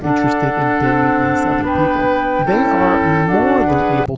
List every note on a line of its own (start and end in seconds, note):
0.00 0.81 D4
0.00 2.45 D4
0.00 1.64 A4
0.00 1.63 F#5
0.83 1.62 C4
1.62 2.43 B3
1.62 2.45 B4
1.62 3.28 G5
2.45 3.26 C#4
2.45 3.28 E4
2.45 3.66 A4
3.26 4.06 D4
3.26 3.66 F#4
3.26 4.06 F#5
3.66 4.06 G#4
3.66 4.06 B4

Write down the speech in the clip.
interested in bidding against other people. They are more than able